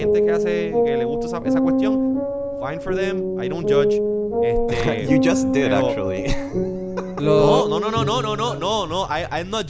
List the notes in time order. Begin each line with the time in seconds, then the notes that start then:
0.00 G#3
0.71 A#3
1.44 C4
2.14 C#4
2.87 F#3
3.62 G#3
4.31 A#3
5.07 C4
5.78 C#4
6.53 F#3
7.22 G#3
7.96 C#3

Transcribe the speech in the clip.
gente que hace, que le gusta esa, esa cuestión. Fine for them, I don't judge. Este, you just did, pero- actually. Lo- No, no, no, no, no, no, no, no. I, I'm not